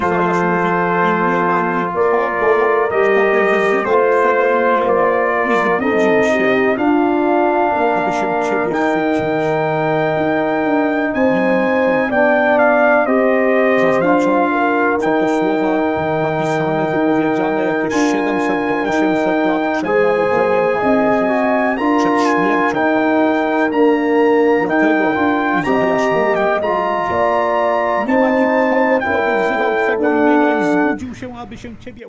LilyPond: <<
  \new Staff \with { instrumentName = "trumpet" } { \time 4/4 \tempo 4 = 62 c''2 d''4 dis''4 | c''4 d''4 dis''4 f''4~ | f''4 g''2~ g''8 gis''8~ | gis''8 g''8 f''8 dis''4 f''4 g''8~ |
g''2~ g''8 gis''4 g''8~ | g''8 gis''2 ais''8 gis''8 g''8~ | g''8 ais''4 g''4 ais''8. g''16 ais''8~ | ais''4 a''4 g''4 fis''4 | }
  \new Staff \with { instrumentName = "horn" } { \time 4/4 a'2 ais'2 | c''4. ais'8 a'8 g'8 f'4 | ais'2.~ ais'8 c''8~ | c''8 d''4 c''4. ais'4~ |
ais'1~ | ais'8 c''4 dis''4 ais'4.~ | ais'2~ ais'8 dis''4. | d''4 c''4 ais'8 a'4. | }
  \new Staff \with { instrumentName = "trombone" } { \time 4/4 f'2. g'4 | f'2 dis'4 d'4~ | d'4 dis'2.~ | dis'8 d'4 g'4 f'4 dis'8~ |
dis'2~ dis'8 f'4 dis'8~ | dis'8 gis'4. fis'8 f'4 dis'8~ | dis'8 ais4 dis'8 f'8 g'4 f'8~ | f'4 dis'4 e'4 d'4 | }
  \new Staff \with { instrumentName = "tuba" } { \time 4/4 f2 ais8 a8 g4 | a4 ais4 c'4 d'4 | ais4 dis'8 dis4 dis'8 d'8 c'8~ | c'8 b4 c'4 d'4 dis'8~ |
dis'8 dis4 dis'4 d'4 dis'8~ | dis'8 gis8 ais8 c'4 d'4 dis'8~ | dis'8 d'4 dis'8 d'8 c'8 ais8 gis8 | ais4 c'4 cis'4 d'4 | }
>>